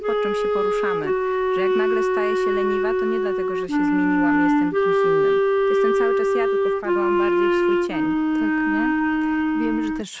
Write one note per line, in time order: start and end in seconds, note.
0.00 1.03 G#4
1.03 3.67 F#4
3.68 4.71 D4
4.71 6.82 G4
6.84 7.89 F4
7.89 10.00 D#4